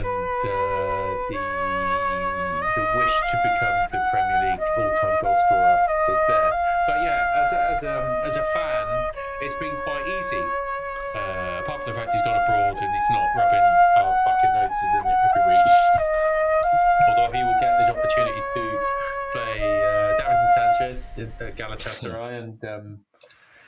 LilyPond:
\new Staff \with { instrumentName = "flute" } { \time 4/4 \tempo 4 = 92 b'2 cis''2 | dis''4 f''4 fis''4 dis''4 | f''4 dis''4 f''2 | dis''2 cis''2~ |
cis''2~ cis''8 f''4 gis''8~ | gis''8 f''4 fis''4 gis''8 fis''8 f''8~ | f''8 dis''4 f''4 fis''8 f''8 dis''8 | cis''2 dis''4 f''4 | }